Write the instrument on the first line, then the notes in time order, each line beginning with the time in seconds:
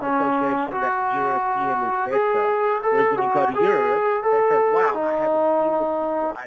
trombone
0.00 C#4
0.71 F#4
2.11 G#4
2.83 A4
3.17 F#4
3.55 G#4
4.23 A4
4.94 D#4